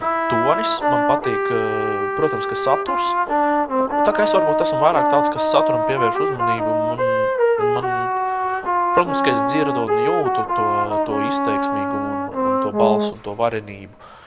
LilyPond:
\new Staff \with { instrumentName = "trombone" } { \time 4/4 \tempo 4 = 146 e'2 d'4 g'4~ | g'2. f'4 | d'4 c'8 d'8 dis'2 | d'4 dis'4. f'8 g'8 f'8 |
dis'4 c''4 ais'8 gis'8 fis'4~ | fis'4 f'4 cis'2 | gis'4 fis'8 f'4 dis'8 cis'4~ | cis'2 c'4 gis4 | }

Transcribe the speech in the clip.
tonis, man patīk, uh, protams, ka saturs. Tā kā es varbūt esmu vairāk tāds, kas saturam pievērš uzmanību, man, man, protams, ka es dzirdu un jūtu to, to izteiksmīgumu, un, un to balsu un to varenību.